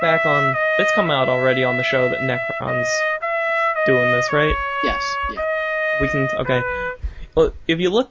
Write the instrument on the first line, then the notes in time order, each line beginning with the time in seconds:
trumpet
0.00 E5
0.53 D#5
1.04 E5
2.66 D#5
3.21 E5
3.75 D#5
4.28 C#5
5.35 D#5
6.44 B4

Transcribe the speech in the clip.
back on it's come out already on the show that Nekron's doing this, right? Yes, yeah. We can okay. Well, if you look